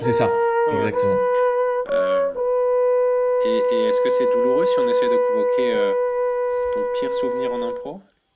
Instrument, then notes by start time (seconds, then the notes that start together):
horn
0.01 A#4
0.92 B4
1.86 C#5
2.35 B4